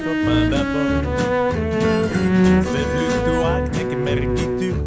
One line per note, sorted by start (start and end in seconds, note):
0.00 0.51 D#4
0.51 1.03 C#4
1.03 1.54 B3
1.54 2.07 A3
2.13 2.64 F#3
2.64 3.69 B3
3.70 4.74 B2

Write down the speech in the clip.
copains d'abord. C'est que mergiture,